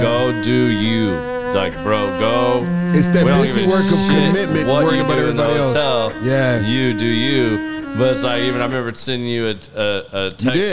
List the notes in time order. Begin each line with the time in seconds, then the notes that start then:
0.00 D#4
0.84 B3
1.74 C4
2.60 F3
3.50 G3
4.36 C4
5.23 A#3
6.11 D#4
7.83 C#4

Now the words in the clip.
go do you. Like bro, go. It's that We busy work of commitment, worrying you about do in the everybody else. hotel. Yeah. you do you. But it's like even I remember sending you a, a, a text did.